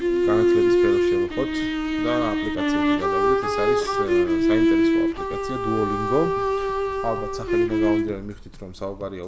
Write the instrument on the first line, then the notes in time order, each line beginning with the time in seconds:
viola
0.00 F4
1.30 D#4
2.57 D4
3.01 G4
3.42 G#4
3.86 G4
4.07 F4
4.27 E4
5.16 G4
7.47 F4
7.70 E4